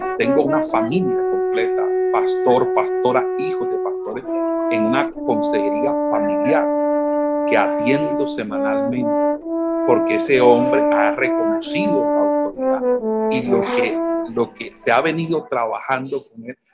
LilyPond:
\new Staff \with { instrumentName = "horn" } { \time 4/4 \tempo 4 = 134 fis'8 cis'8 dis'8 e'8 fis'2~ | fis'1~ | fis'4. e'2 d'8~ | d'1~ |
d'2. cis'4 | d'4 e'2 d'4~ | d'4 e'4 d'2 | c'8 b8 a4 g8 b8 e'4 | }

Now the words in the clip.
tengo una familia completa, pastor, pastora, hijos de pastores, en una consejería familiar que atiendo semanalmente, porque ese hombre ha reconocido la autoridad y lo que, lo que se ha venido trabajando con él